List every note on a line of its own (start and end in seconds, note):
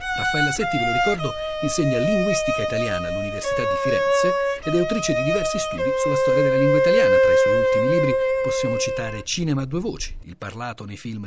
0.00 0.58 F#5
0.60 1.17 F5
1.17 3.43 D#5
3.43 4.58 C#5
4.63 5.77 D#5
5.77 9.23 C5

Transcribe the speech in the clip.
Raffaella Setti, ve lo ricordo, insegna linguistica italiana all'Università di Firenze ed è autrice di diversi studi sulla storia della lingua italiana. Tra i suoi ultimi libri possiamo citare Cinema a due voci, il parlato nei film